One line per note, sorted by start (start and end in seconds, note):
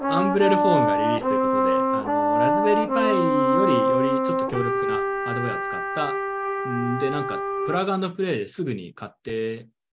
0.00 0.38 C#4
0.38 1.20 D4
1.21 2.04 C4
2.06 2.87 D4
2.87 4.51 C4
4.53 7.79 G4